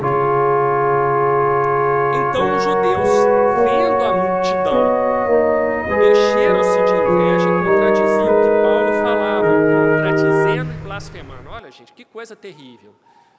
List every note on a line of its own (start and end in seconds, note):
0.00 2.36 C#3
0.00 2.36 F4
0.00 2.35 G#4
0.00 4.72 C#5
2.36 2.95 F#3
2.36 5.29 F#4
2.36 2.95 A#4
2.95 3.53 G#3
2.95 3.54 B4
3.53 4.11 A#3
3.53 5.87 C#5
4.11 4.69 F#3
4.71 5.26 B3
4.71 7.05 D#5
5.26 5.85 A#3
5.26 5.87 D#4
5.87 6.45 G#3
5.87 7.65 G#4
5.87 7.64 B4
6.45 7.04 F#3
7.05 7.64 F3
7.05 8.23 C#5
7.64 8.23 G3
7.64 10.59 D#4
7.64 8.82 A#4
8.24 9.41 G#3
8.24 9.41 B4
8.82 10.00 G#4
9.41 10.59 D#3
9.41 10.59 A#4
10.00 10.59 G4